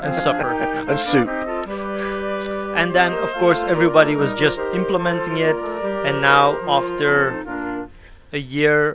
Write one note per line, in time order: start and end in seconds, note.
0.00 0.41 F3
0.00 0.21 C4
0.00 0.43 G#4
0.00 0.40 F5
0.21 0.41 D4
0.40 0.84 D#3
0.40 1.02 D#4
0.40 0.85 G4
0.40 0.81 G5
0.85 1.04 A3
0.85 1.05 C5
0.85 1.24 F5
1.02 1.24 B3
1.02 1.23 D4
1.02 1.25 D5
1.24 1.64 C4
1.24 1.44 D#4
1.24 1.45 G4
1.24 1.66 D#5
1.45 1.66 F4
1.45 1.66 A4
1.64 2.88 G3
1.64 3.32 G4
1.64 2.88 B4
1.64 2.92 D5
2.88 3.10 C4
2.88 3.71 C5
2.88 3.32 D#5
3.10 3.31 A#3
3.32 3.73 A3
3.32 4.14 F4
3.32 3.72 F5
3.72 3.94 A#3
3.72 4.97 A#4
3.72 4.14 D5
3.95 4.16 A3
4.14 4.37 G3
4.14 4.35 D#4
4.14 4.34 D#5
4.34 4.55 F3
4.34 4.56 F4
4.34 4.55 D5
4.55 4.96 D#3
4.55 4.97 G4
4.55 5.38 C5
4.97 5.40 F3
4.97 5.80 F4
4.97 5.39 A4
5.38 5.61 A#3
5.38 7.04 A#4
5.38 6.21 D5
5.61 5.81 A3
5.80 6.02 G3
5.80 6.63 G4
6.02 6.22 F3
6.22 6.60 D#3
6.22 7.44 C5
6.60 7.01 F3
6.60 7.25 F4
7.04 7.45 F2
7.04 7.44 A4
7.26 7.45 D#4
7.44 7.87 A#2
7.44 7.87 D4
7.44 7.86 F4
7.44 7.86 A#4